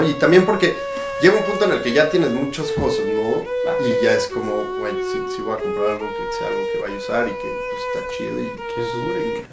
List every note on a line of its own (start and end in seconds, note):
0.00 2.57 C#5
2.61 3.45 A4
3.45 4.29 B4
4.29 5.58 F#4
5.59 5.99 G#4
5.99 6.85 A#4
6.87 8.57 B4
8.57 9.42 A#4